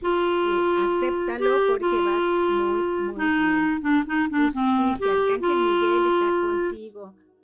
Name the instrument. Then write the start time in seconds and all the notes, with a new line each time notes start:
clarinet
0.01 F4
1.38 G4
1.79 F4
3.15 D#4
3.81 D4
4.06 D#4
4.29 D4
4.52 C4
4.98 G4
5.39 F4